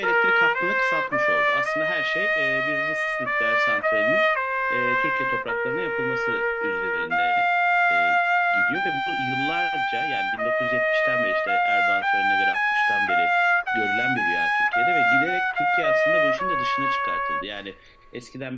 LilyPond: \new Staff \with { instrumentName = "trumpet" } { \time 4/4 \tempo 4 = 110 ais'4 c''4 d''4 dis''4~ | dis''2 d''4 dis''4 | c''2 ais'2~ | ais'4 f''2. |
g''2. dis''4~ | dis''4 f''4 g''4 gis''4 | f''4 fis''4 gis''4 f''4 | fis''8 f''8 dis''4 cis''2 | }